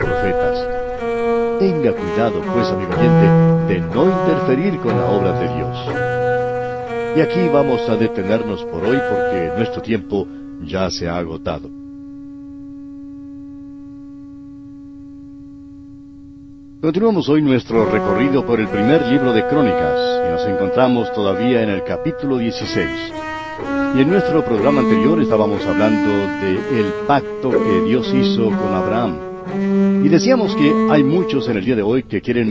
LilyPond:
\new Staff \with { instrumentName = "double bass" } { \time 4/4 \tempo 4 = 61 b4 ais4 gis8 fis8 e4 | fis4 b,4 b4 ais4~ | ais4 b4 cis'2~ | cis'1~ |
cis'2 fis4 b4~ | b2. e'8 dis'8 | cis'8 b8 a4 d'4 gis4 | a8 g8 fis4 g4 a4 | }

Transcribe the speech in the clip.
profetas. Tenga cuidado, pues, amigo oyente, de no interferir con la obra de Dios. Y aquí vamos a detenernos por hoy porque nuestro tiempo ya se ha agotado. Continuamos hoy nuestro recorrido por el primer libro de Crónicas y nos encontramos todavía en el capítulo 16. Y en nuestro programa anterior estábamos hablando de el pacto que Dios hizo con Abraham. Y decíamos que hay muchos en el día de hoy que quieren